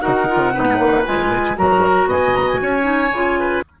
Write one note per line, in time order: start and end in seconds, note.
0.00 0.53 D#4
0.00 0.26 F#4
0.00 0.53 A#4
0.00 1.04 F#5
0.27 0.52 F4
0.52 0.78 B3
0.52 1.04 D#4
0.52 1.56 B4
0.78 1.04 A#3
1.05 1.57 G#3
1.05 1.55 F4
1.05 1.56 G#5
1.55 2.05 F#3
1.55 2.81 F#4
1.55 2.08 A#4
1.55 2.09 A#5
2.05 2.57 B3
2.05 2.60 D#5
2.05 2.36 G#5
2.36 2.47 A#5
2.47 3.63 G#5
2.62 3.11 C#4
2.62 3.39 C#5
2.81 3.07 D#4
3.11 3.62 C#3
3.11 3.63 F4
3.39 3.63 B4